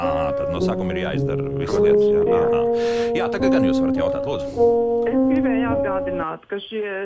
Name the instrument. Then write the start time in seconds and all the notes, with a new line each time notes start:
tuba
0.01 C#4
0.59 F#3
1.13 C#3
1.71 G#3
2.25 A#3
3.39 C4
3.95 C#4
4.56 A#3
5.11 C4
5.68 C#4